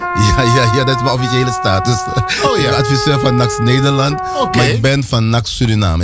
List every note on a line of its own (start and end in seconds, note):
0.00 1.16 F4
1.17 2.34 F#4
2.37 4.10 G#4
4.10 4.68 F#4